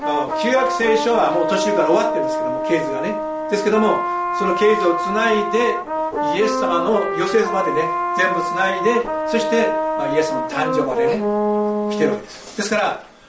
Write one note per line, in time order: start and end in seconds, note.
0.00 0.27 D4
0.28 0.55 D#4
0.55 0.82 F4
0.83 1.09 D4
1.09 3.73 D#4
3.73 5.85 F4
5.86 6.12 D#4
6.15 6.38 D4
6.38 6.91 C4
6.92 7.44 G4
7.44 9.04 F4
9.06 10.52 D#4
10.52 10.60 C#4
10.60 10.87 C4
10.93 11.17 A#3
11.17 12.23 G#3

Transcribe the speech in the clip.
旧約聖書はもう途中から終わってるんですけども経図がね。ですけどもその経図をつないでイエス様のヨセフまでね全部つないでそして、まあ、イエス様の誕生までね来てるわけです。ですから